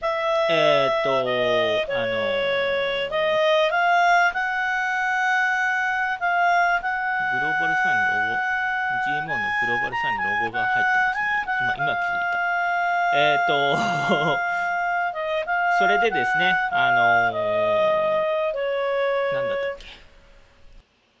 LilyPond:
\new Staff \with { instrumentName = "clarinet" } { \time 4/4 \tempo 4 = 97 e''2 dis''4 cis''4~ | cis''4 dis''4 f''4 fis''4~ | fis''2 f''4 fis''4~ | fis''2. gis''4 |
ais''8 gis''8 fis''4 gis''8 fis''8 f''4~ | f''1~ | f''8 dis''8 f''4 fis''4 f''4 | dis''2 cis''2 | }